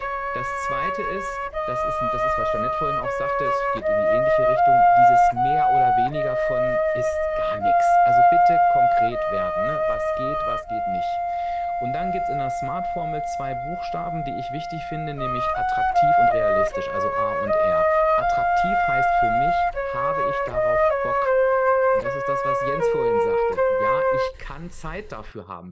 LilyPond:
\new Staff \with { instrumentName = "flute" } { \time 4/4 \tempo 4 = 79 cis''2 dis''2 | cis''4 dis''4 f''4 fis''4 | dis''2 f''2 | dis''2 f''2~ |
f''1 | dis''8 fis''8 f''8 dis''8 cis''4 dis''4 | f''2 cis''4 dis''8 cis''8 | c''4 cis''4 ais'4 c''4 | }